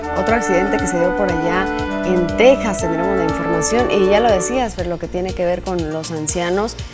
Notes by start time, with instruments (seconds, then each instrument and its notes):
0.00 clarinet D4, bassoon D4, oboe A4, flute F#5
0.50 bassoon C#4
0.94 bassoon B3, oboe B4
1.39 bassoon A3
1.86 bassoon G3, flute E5
2.78 bassoon A3, clarinet C#4, oboe A4
3.24 flute D5
3.67 bassoon D3, clarinet F#4